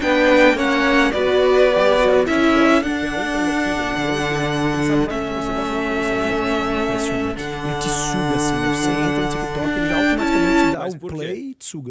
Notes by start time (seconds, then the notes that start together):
0.00 B3 D4 B4 G5
0.54 A#3 C#4 C#5 F#5
1.11 B3 F#4 B4 D5
1.72 G4
1.99 F#4
2.25 C#4 E4 A4 E5
2.82 D4 F#5
3.96 D3
5.08 A3 C#4 E5
7.35 D3 D4 F#5
9.64 D4
9.88 G5
10.18 C#4 E4 A5